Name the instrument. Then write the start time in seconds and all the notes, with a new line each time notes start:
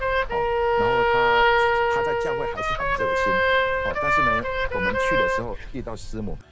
oboe
0.00 C5
0.29 A#4
2.55 D#5
2.78 C#5
2.98 C5
3.94 D5
4.42 C5
4.70 B4
4.93 C5